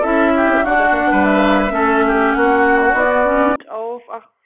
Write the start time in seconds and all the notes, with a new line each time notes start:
0.00 C#4 E4 A4 E5
0.36 G4
0.64 D4 F#4 F#5
1.11 G3 B4
1.24 E5
1.69 A3 C#4 A4
2.06 G4
2.32 A#3 F#4 F#5
2.93 B3 D5
2.99 B3
3.25 C#4